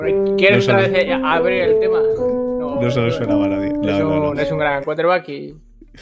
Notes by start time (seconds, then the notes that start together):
0.01 G3
1.06 C4
1.35 B3
1.63 A3
2.17 B3
2.70 C#4
3.26 D4
4.35 C#4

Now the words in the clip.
¿Quieres No otra vez abrir el tema? No se lo esperaba a nadie. No, es, no, no. un, es un gran quarterback y,